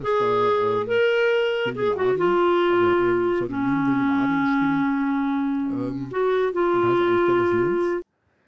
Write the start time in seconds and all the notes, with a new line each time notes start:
0.02 G#4
0.87 A#4
1.75 G#4
1.95 F#4
2.17 F4
3.48 C#4
6.10 F#4
6.52 F4